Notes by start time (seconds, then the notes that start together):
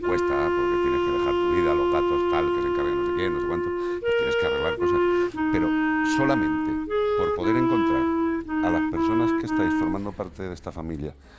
0.00 F4
4.01 A#4
4.77 F4
5.33 D#4
6.87 G#4
7.39 E4
8.45 D#4
8.92 E4
9.43 D#4